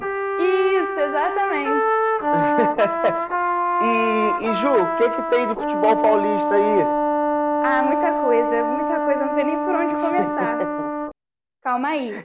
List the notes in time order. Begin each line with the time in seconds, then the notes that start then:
0.01 G4
1.65 A4
2.20 D4
2.79 E4
3.30 F4
4.45 E4
5.58 D4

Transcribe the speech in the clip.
Isso, exatamente. e, e Ju, o que, que tem de futebol paulista aí? Ah, muita coisa, muita coisa, não sei nem por onde começar. Calma aí.